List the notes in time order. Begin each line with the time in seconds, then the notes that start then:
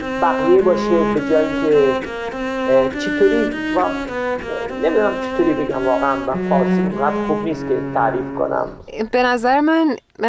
0.00 C4
0.59 G#3
1.17 C#4
1.72 C4
2.05 A#3
2.32 C4
2.93 D4
3.51 D#4
3.81 C#4
4.08 B3
4.41 A#3
4.69 C4
5.70 C#4
6.33 F#3
6.90 G#3
7.48 C#3